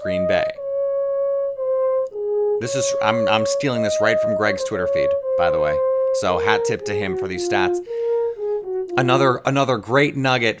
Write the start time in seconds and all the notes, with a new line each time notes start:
0.00 D#5
0.55 C#5
1.56 C5
2.11 G#4
2.61 C#5
3.67 D#5
4.43 C#5
4.57 C5
4.71 C#5
5.21 C5
6.26 A#4
6.80 G#4
7.04 F#4
7.32 F4
7.86 A#4
8.36 G#4
8.62 F#4
8.87 F4